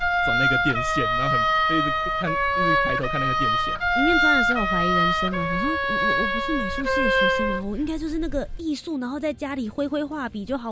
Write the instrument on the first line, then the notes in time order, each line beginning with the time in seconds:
oboe
0.00 F5
0.73 D#5
2.25 C#5
3.02 D#5
3.80 F5
4.54 D#5
5.32 C#5
6.84 C5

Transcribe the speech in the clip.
转那个电线，然后很就一直看，一直抬头看那个电线。一面钻的时候有怀疑人生嘛，想说我我我不是美术系的学生吗？我应该就是那个艺术，然后在家里挥挥画笔就好。